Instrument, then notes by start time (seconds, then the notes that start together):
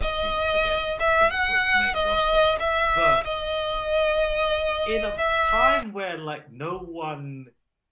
violin
0.01 D#5
0.99 E5
1.30 F#5
1.94 D#5
2.59 E5
3.24 D#5
5.17 E5